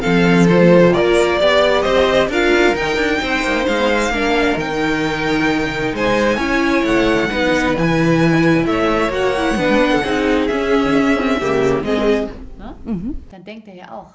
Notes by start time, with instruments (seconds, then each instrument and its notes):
0.00 cello F3, viola C4, violin A4 F5
0.48 viola F4, violin C5
0.93 cello A#3, violin A#4 D5
1.38 cello B3, viola G4, violin D5
1.82 cello C4, violin C5 D#5
2.28 cello D4, viola F4, violin A#4 F5
2.74 cello D#4, viola D#4, violin G5
2.96 cello D4
3.21 cello C4, violin C5
3.43 cello A#3
3.66 cello G#3, violin F5
4.09 cello A#3, viola D4, violin A#4
4.56 cello D#3, viola D#4, violin G5
5.93 cello G#3, violin C5 G#5
6.36 cello C#4, viola E4, violin C#5
6.83 cello A3, violin F#5
7.30 cello B3, viola D#4, violin B4
7.76 cello E3, viola E4, violin G#5
8.65 cello A3, violin C#5 E5
9.08 cello A#3, viola F#4, violin F#5
9.37 viola E4
9.55 cello B3, viola D4, violin B4
9.91 violin A4
10.02 cello C4, viola D#4, violin G#4
10.46 viola C#4, cello C#4, violin E5
11.16 viola C4
11.38 cello C#3, viola A#3, violin G4
11.81 cello G#3, viola C4, violin G#4 D#5